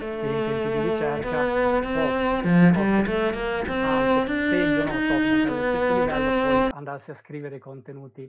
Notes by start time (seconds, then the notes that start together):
0.00 A3
1.23 B3
1.83 C4
2.44 F3
2.75 G3
3.06 A3
3.33 A#3
3.68 C4
4.26 D4
4.90 D#4
5.48 B3
6.10 C4